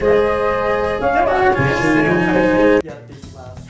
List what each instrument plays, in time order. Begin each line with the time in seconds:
0.00 tuba G#3, cello G#4, horn C5, flute D#5
1.00 tuba C#4, horn C#5, flute F5
1.27 cello F#4, flute F#5
1.53 tuba C#3, cello F4, flute G#5
1.79 tuba D#3
2.06 tuba F3, cello D#4
2.32 tuba F#3, horn C5
2.57 tuba G#3